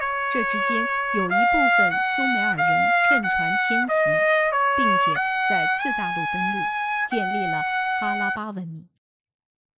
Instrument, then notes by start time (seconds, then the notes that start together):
trumpet
0.00 C#5
1.30 F5
1.90 F#5
2.57 F5
3.23 F#5
3.88 D#5
4.51 C#5
5.15 F#5
5.79 G#5
7.10 F#5